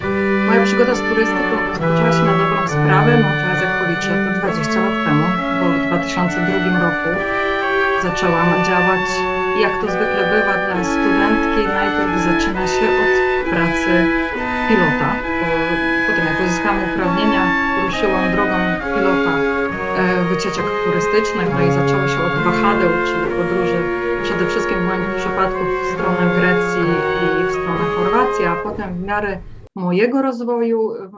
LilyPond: <<
  \new Staff \with { instrumentName = "oboe" } { \time 4/4 \tempo 4 = 67 d''2 e''4 fis''4~ | fis''4 e''2 fis''4 | g''4 a''2 g''4 | gis''4 fis''8 gis''8 a''4 gis''4 |
a''4 gis''2 a''4 | gis''8 fis''8 f''4 dis''2 | f''2 cis''2~ | cis''4 f''4 fis''8. dis''4~ dis''16 | }
  \new Staff \with { instrumentName = "trumpet" } { \time 4/4 b'4 a'4 b'8 cis''8 d''4~ | d''4 cis''4 e''4. d''8~ | d''8 cis''8 d''4 cis''4 d''4 | a'2 b'2~ |
b'2. cis''4 | dis''4 cis''2 c''4 | cis''4 c''4 ais'2~ | ais'8 c''8 cis''2~ cis''8 c''8 | }
  \new Staff \with { instrumentName = "viola" } { \time 4/4 g'4 d'4 g'4 a'4~ | a'1 | g'4 fis'2. | e'4 d'8 e'8 fis'4 e'4 |
b4 e'2. | dis'4 gis'4 ais'4 gis'4~ | gis'4 f'2. | fis'4 gis'4 fis'4 gis'4 | }
  \new Staff \with { instrumentName = "double bass" } { \time 4/4 g4. fis8 e4 d4 | fis8 g8 a4 cis'4 d'4 | e'4 fis'4 fis4 b4 | cis'4 d'4 dis'4 e'4 |
dis'4 e'4 dis'4 cis'4 | c'4 cis'4 fis4 gis4 | cis4 a4 ais4 gis4 | fis4 f4 dis4 gis4 | }
>>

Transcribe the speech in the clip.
Moja przygoda z turystyką rozpoczęła się na dobrą sprawę, no teraz jak policzę, to 20 lat temu, bo w 2002 roku zaczęłam działać jak to zwykle bywa dla studentki, najpierw zaczyna się od pracy pilota. Po, potem, jak uzyskałam uprawnienia, ruszyłam drogą pilota e, wycieczek turystycznych, no i zaczęło się od wahadeł, czyli podróży przede wszystkim w moim przypadku w stronę Grecji i w stronę Chorwacji, a potem w miarę mojego rozwoju